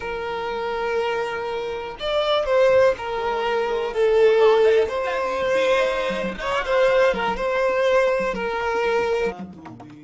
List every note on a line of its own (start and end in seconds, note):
0.00 1.97 A#4
1.99 2.45 D5
2.45 2.94 C5
2.97 3.93 A#4
3.93 4.88 A4
4.88 6.36 C5
6.40 6.64 C#5
6.65 7.14 C5
7.14 7.36 A#4
7.36 8.34 C5
8.34 9.32 A#4